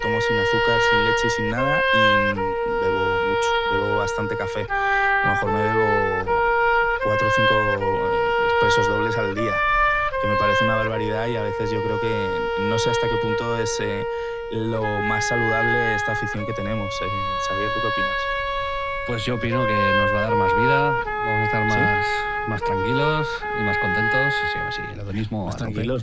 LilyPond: \new Staff \with { instrumentName = "oboe" } { \time 4/4 \tempo 4 = 77 ais'2 c''4 ais'4~ | ais'2 g'4 a'4 | ais'4 c''4 ais'2 | d''4 c''4 ais'2~ |
ais'2. gis'4~ | gis'4 cis''2.~ | cis''4 c''4 ais'4 gis'4~ | gis'4 ais'4 gis'2 | }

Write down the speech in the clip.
tomo sin azúcar, sin leche y sin nada y bebo mucho, bebo bastante café. A lo mejor me bebo cuatro o cinco eh, expresos dobles al día, que me parece una barbaridad y a veces yo creo que no sé hasta qué punto es eh, lo más saludable esta afición que tenemos. Eh, Xavier, ¿tú qué opinas? Pues yo opino que nos va a dar más vida, vamos a estar más, más tranquilos y más contentos. Sí, sí, el hedonismo. Más tranquilos